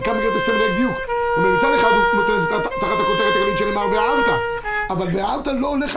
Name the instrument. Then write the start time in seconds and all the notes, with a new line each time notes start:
oboe
0.00 C5
1.07 A#4
2.70 C5
3.79 A#4
4.63 G#4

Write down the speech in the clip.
כאן מגיעות אסתר מדייק דיוק. הוא אומר, מצד אחד הוא נותן את זה תחת- הכותרת הכללית שנאמר ואהבת, אבל ואהבת לא הולך